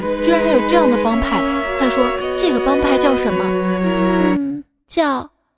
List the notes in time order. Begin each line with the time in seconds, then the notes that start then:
0.00 G#3 D#4 B4
1.06 A#3 C#4 C#5 E5
1.64 F#4
2.19 B3 D#5
2.71 B4
3.28 F#3 C#5
3.82 E4 A#4